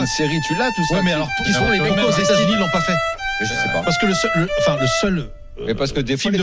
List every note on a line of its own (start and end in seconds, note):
0.00 1.27 A5
1.27 1.87 G5
1.87 2.51 D5
2.51 3.15 E5
3.18 3.82 G5
3.82 4.11 F5
4.11 4.43 E5
4.47 4.76 D5
4.76 5.08 E5